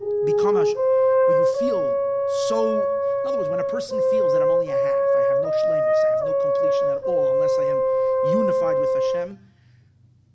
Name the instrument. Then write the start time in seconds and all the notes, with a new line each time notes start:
horn
0.00 G#4
0.75 C5
1.53 C#5
3.89 C5
4.66 C#5
5.43 D#5
6.21 C#5
7.02 C5